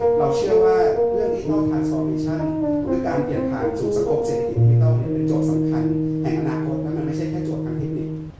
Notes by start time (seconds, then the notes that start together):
0.00 A#3
0.47 A3
0.94 A#3
1.44 D#3
2.39 D#4
2.61 D4
2.86 C4
3.10 B3
3.34 C4
3.60 A#3
3.81 G#3
4.05 A#3
4.55 A#2
5.01 D#3